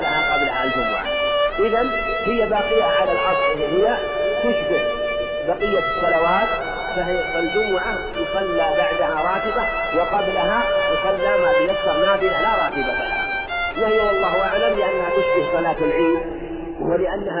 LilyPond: \new Staff \with { instrumentName = "violin" } { \time 4/4 \tempo 4 = 118 f''4 e''4 d''4 e''4~ | e''4 d''4 cis''4 d''4~ | d''2. e''4~ | e''4 fis''2. |
d''2 e''2 | d''2 c''4 d''4 | e''4 g''4. f''8 e''4~ | e''8 d''8 c''2 b'4 | }